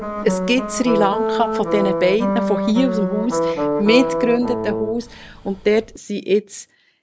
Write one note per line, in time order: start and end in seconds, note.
0.00 0.25 G#3
0.25 0.53 F#3
0.57 0.84 G#3
0.84 1.09 E3
1.09 1.62 A3
1.62 2.17 E3
2.18 2.73 G3
2.73 3.29 F#3
3.29 3.55 E3
3.55 3.83 D3
3.84 4.39 E3
4.41 4.96 A2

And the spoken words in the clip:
Es gibt Sri Lanka von diesen beiden, von hier aus dem Haus, mitgegründeten Haus. Und dort sind jetzt